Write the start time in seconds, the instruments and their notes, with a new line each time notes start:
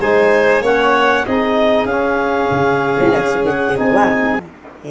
0.00 tuba G#3, trombone D#4, violin C5, clarinet G#5
0.61 tuba A#3, trombone C#4, violin C#5, clarinet F#5
1.26 tuba C4, trombone D#4, violin G#4, clarinet D#5
1.85 tuba C#4, trombone C#4, clarinet F5
2.50 tuba C#3
3.14 tuba C#4
3.45 clarinet F#5
3.75 tuba C4, trombone D#4, clarinet G#5